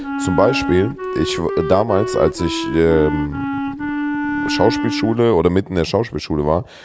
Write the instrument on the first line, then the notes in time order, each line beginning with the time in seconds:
clarinet
0.00 C#4
0.95 F#4
1.44 G4
1.85 F#4
2.34 E4
2.84 D4
3.28 C#4
3.75 D4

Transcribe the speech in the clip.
zum Beispiel, ich damals, als ich ähm, Schauspielschule oder mitten in der Schauspielschule war,